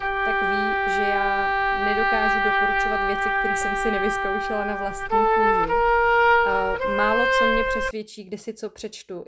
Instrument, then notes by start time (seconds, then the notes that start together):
oboe
0.00 G4
5.09 A4
5.68 A#4
6.79 C5